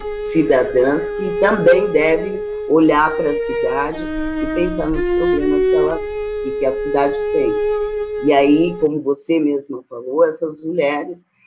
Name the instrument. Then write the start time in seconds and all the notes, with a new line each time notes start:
viola
0.00 G#4
2.97 A#4
3.91 D#4
4.95 F4
5.40 F#4
5.91 G#4